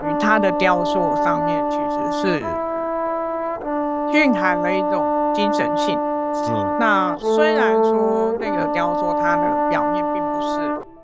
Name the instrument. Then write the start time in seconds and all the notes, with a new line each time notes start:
trombone
0.00 D4
2.40 E4
3.61 D4
7.19 A3
8.41 D4